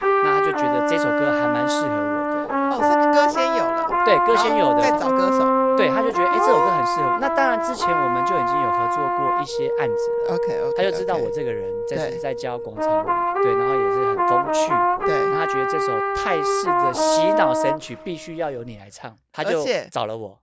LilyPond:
\new Staff \with { instrumentName = "trombone" } { \time 4/4 \tempo 4 = 108 g'4 d'2.~ | d'8 cis'8 d'4 e'4 f'4 | d'4 c'2 f'4~ | f'4 e'4 f'2~ |
f'4 ais'2.~ | ais'2. dis'8 f'8 | g'4. f'8 dis'8 f'8 g'4~ | g'2 f'8 dis'4. | }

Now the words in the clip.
那他就觉得这首歌还蛮适合我的。哦，是歌先有了，对，歌先有的，再找歌手。对，他就觉得哎，这首歌很适合我。那当然，之前我们就已经有合作过一些案子了。OK，OK，他就知道我这个人在在教广场舞，对，然后也是很风趣。对，那他觉得这首泰式的洗脑神曲必须要由你来唱，他就找了我。